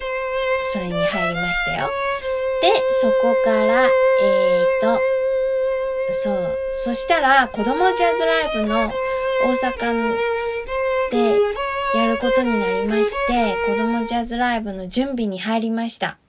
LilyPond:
\new Staff \with { instrumentName = "violin" } { \time 4/4 \tempo 4 = 135 c''2 d''8 e''8 f''4 | cis''4 c''2.~ | c''1~ | c''1~ |
c''4 ais'2 dis''8 cis''8 | c''2 ais'2 | c''4 gis'4 cis''4. c''8 | ais'4 gis'8 cis''8 ais'2 | }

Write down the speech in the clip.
それに入りましたよ。で、そこから、えーと、そう、そしたら、子供ジャズライブの大阪でやることになりまして、子供ジャズライブの準備に入りました。